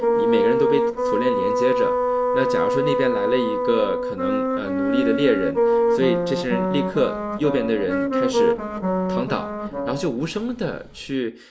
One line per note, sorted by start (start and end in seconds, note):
0.00 0.92 A#3
0.95 4.16 B3
4.16 4.62 C4
4.62 5.54 C#4
5.54 5.98 A#3
5.98 6.44 F3
6.49 6.93 F#3
6.93 7.39 G#3
7.40 7.86 C#3
7.86 8.09 C#4
8.09 8.32 C4
8.32 8.55 A#3
8.57 8.80 G#3
8.81 9.25 F#3
9.25 9.69 G#3
9.69 10.16 C#3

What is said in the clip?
你每个人都被锁链连接着。那假如说那边来了一个可能呃努力的猎人，所以这些人立刻右边的人开始躺倒。然后就无声的去，